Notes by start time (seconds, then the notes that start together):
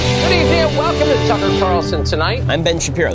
0.00 G3 B3 G4 B4
0.34 C4
0.71 D3 D4 F#4 A4
1.40 G2 G4